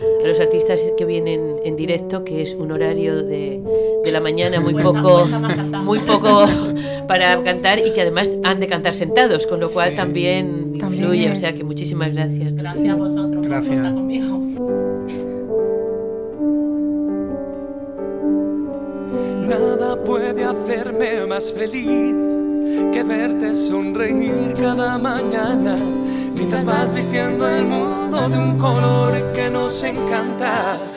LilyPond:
\new Staff \with { instrumentName = "tuba" } { \time 4/4 \tempo 4 = 66 a2 fis4 g4 | a4 d2 d'8 cis'8 | b8 a8 g4 a4 d4~ | d2 d'4 c'4 |
b4 a4 d'4 cis'4 | d'8 cis'8 b8 a8 gis4 a4 | d'2~ d'8 c'8 b4 | c'4 f4 g4 c4 | }